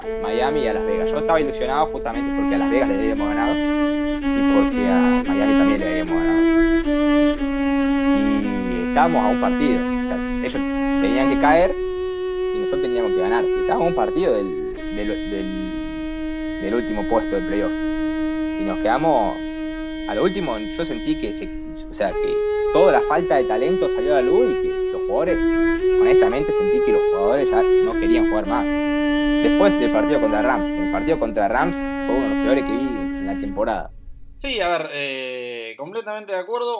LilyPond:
\new Staff \with { instrumentName = "viola" } { \time 4/4 \tempo 4 = 57 a2 cis'4 d'4 | cis'8 b8 cis'8 dis'16 e'8. d'8 cis'4 | b2 cis'4 fis'4~ | fis'2 dis'2~ |
dis'1~ | dis'4 gis'4 fis'2 | e'8 fis'8 gis'4 fis'8 e'8 d'4~ | d'2 cis'2 | }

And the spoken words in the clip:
Miami y a Las Vegas. Yo estaba ilusionado justamente porque a Las Vegas le habíamos ganado y porque a Miami también le habíamos ganado. Y estábamos a un partido. O sea, ellos tenían que caer y nosotros teníamos que ganar. Y estábamos a un partido del, del, del último puesto de playoff. Y nos quedamos, a lo último, yo sentí que, se, o sea, que toda la falta de talento salió a la luz y que los jugadores, honestamente sentí que los jugadores ya no querían jugar más. Después del partido contra Rams, que el partido contra Rams fue uno de los peores que vi en la temporada. Sí, a ver, eh, completamente de acuerdo.